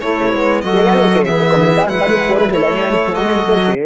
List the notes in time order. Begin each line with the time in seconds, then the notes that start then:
0.00 A3 E4 C#5
0.32 G#3 B3
0.61 F#3 F#4 A4 D#5
1.24 E3 B3 G#4 E5
1.86 G#3 E4 B4 F#5
2.36 B4
2.51 A3 A4 C#5
3.14 G#3 F#4 D#5
3.45 F#3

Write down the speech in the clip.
Eh, y hay algo que, comentaban varios jugadores de la NBA en este momento, que